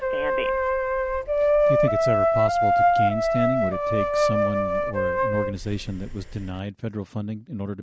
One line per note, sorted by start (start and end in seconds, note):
0.00 1.24 C5
1.27 1.87 D5
1.87 2.47 E5
2.47 3.09 F5
3.09 3.71 E5
3.71 4.93 D5
4.93 5.55 C5